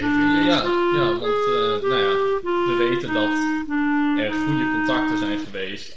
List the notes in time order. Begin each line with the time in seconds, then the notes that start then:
0.00 D4
0.62 F4
1.20 G#4
1.80 G4
2.42 F4
3.04 D#4
3.66 D4
4.26 D#4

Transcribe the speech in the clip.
even in deze. ja, ja, want eh, nou ja, we weten dat er goede contacten zijn geweest.